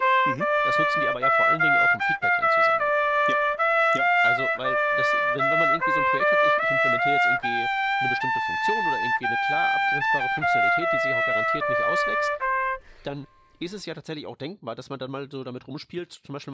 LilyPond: \new Staff \with { instrumentName = "trumpet" } { \time 4/4 \tempo 4 = 150 c''4 d''2 e''4 | f''4 g''8 f''8 e''4 d''4~ | d''4 e''4 f''4 e''8 d''8~ | d''4. e''4 c''4 d''8~ |
d''8 e''4 f''4 g''4.~ | g''8 a''2~ a''8 g''4~ | g''4 a''8 g''8 f''4 e''4~ | e''4 d''2 c''4 | }